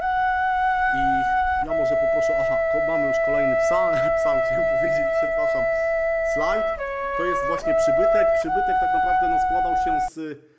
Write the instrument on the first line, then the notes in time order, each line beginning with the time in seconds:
flute
0.00 F#5
1.67 E5
6.78 C#5
7.62 E5
8.45 F#5